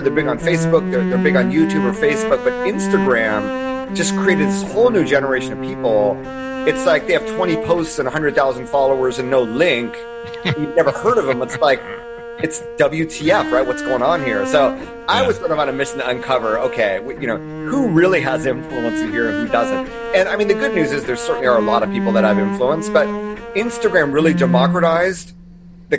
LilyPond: \new Staff \with { instrumentName = "cello" } { \time 4/4 \tempo 4 = 77 d8 e8 fis4 g8 a8 b8 g8 | c'4 g4 c2 | c'4 a4 ais2~ | ais1~ |
ais4 dis'8 d'8 c'4 ais4~ | ais2 dis2 | dis'8 d'8 c'8 ais8 a4 ais8 gis8 | g4 gis4 ais4 f4 | }